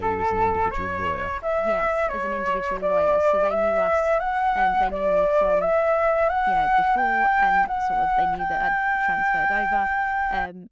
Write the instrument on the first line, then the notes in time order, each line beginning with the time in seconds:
flute
0.01 A4
0.70 C#5
1.41 E5
2.09 C#5
2.81 D5
3.49 E5
4.19 F#5
4.91 D5
5.60 E5
6.29 F#5
6.96 G5
7.67 F#5
8.38 G5